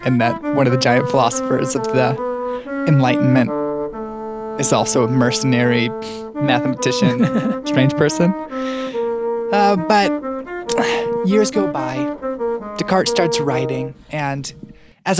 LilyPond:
\new Staff \with { instrumentName = "bassoon" } { \time 4/4 \tempo 4 = 138 f'8 e'8 d'8 c'8 b4 c'4 | a4 b4 cis'4 d'4 | d4 a2.~ | a2~ a8 d'4 b8~ |
b8 c'4 d'4 dis'4 c'8~ | c'8 ais2 dis'8 d'8 c'8 | f'8 ais4. c'8 d'8 dis'8 d'8 | c'8 ais8 gis4 ais4 dis4 | }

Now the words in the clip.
and that one of the giant philosophers of the Enlightenment is also a mercenary mathematician, strange person. Uh, but years go by. Descartes starts writing, and as